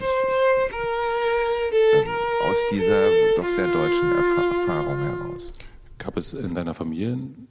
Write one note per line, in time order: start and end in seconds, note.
0.00 0.69 C5
0.71 1.71 A#4
1.71 2.05 A4
2.05 2.74 A#4
2.78 3.41 A4
3.41 5.48 F4